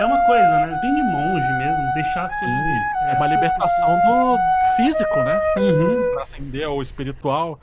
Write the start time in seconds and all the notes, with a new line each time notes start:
0.00 F5
0.68 F#5
2.29 G#5
2.93 F#5
3.59 F5
4.23 F#5
4.91 D#5
5.56 B4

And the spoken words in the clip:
é uma coisa, né? Bem de monge mesmo, deixar as coisas Sim, irem. é uma libertação do físico, né? Uhum. Pra ascender ao espiritual.